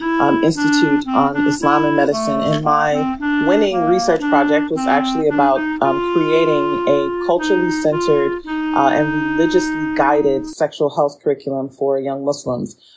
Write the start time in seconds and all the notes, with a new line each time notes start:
0.00 E4
0.54 D4
1.04 C4
1.31 D4
1.59 E4
2.09 A3
2.62 A#3
2.91 C4
3.18 D4
3.69 A#3
4.18 D4
4.73 C4
5.26 D4
5.51 D#4
5.81 F4
7.35 D#4
7.88 F4
8.44 D#4